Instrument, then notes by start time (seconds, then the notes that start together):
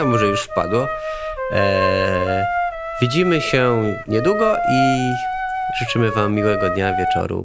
flute
0.00 D5
0.47 D#5
1.36 C5
2.26 F5
2.71 E5
4.07 D#5
4.52 F5
4.96 F#5
5.86 C#5
6.33 D#5
6.79 F#5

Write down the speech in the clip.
a może już wpadło. Widzimy się niedługo i życzymy Wam miłego dnia, wieczoru,